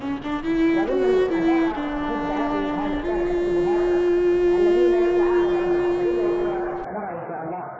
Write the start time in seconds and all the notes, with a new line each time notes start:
0.00 C#4
0.23 D4
0.43 E4
0.88 F#4
1.29 E4
1.75 D4
3.03 F4